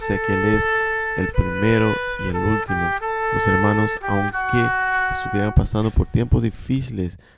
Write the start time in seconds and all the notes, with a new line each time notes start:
0.00 A4
1.34 B4
2.32 A4
2.68 G4
3.00 A4
4.01 G4
4.32 F#4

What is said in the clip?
sea que Él es el primero y el último. Los hermanos, aunque estuvieran pasando por tiempos difíciles,